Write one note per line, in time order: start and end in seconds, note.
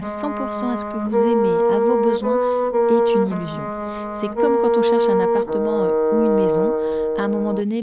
0.00 1.09 G#3
1.11 2.20 A#3
2.21 2.71 B3
2.71 3.26 A#3
3.30 4.35 G#3
4.35 5.44 A#3
5.46 7.62 D#3